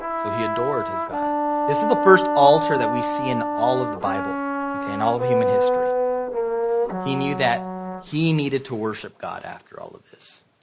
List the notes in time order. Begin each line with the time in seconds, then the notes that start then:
0.00 E4
1.10 D4
4.04 C#4
5.17 B3
6.31 A#3
6.90 F#3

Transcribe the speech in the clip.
So he adored his God. This is the first altar that we see in all of the Bible, okay, in all of human history. He knew that he needed to worship God after all of this.